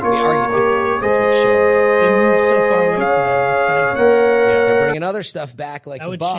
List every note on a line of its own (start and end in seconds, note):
0.00 1.00 A#3
0.00 0.49 F4
0.00 1.00 A#4
0.00 1.01 C#5
0.51 1.00 G4
1.00 2.97 G#3
1.00 3.95 G#4
1.00 2.95 C5
1.00 2.98 D#5
2.95 3.95 C#4
2.95 4.92 C#5
2.95 3.95 F5
3.95 4.94 A#3
3.95 4.94 A#4
3.95 4.93 F#5